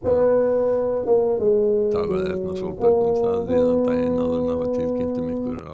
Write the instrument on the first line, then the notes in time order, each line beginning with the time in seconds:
tuba
0.04 B3
1.05 A#3
1.39 G#3
2.07 F#3
2.80 A#3
3.47 B3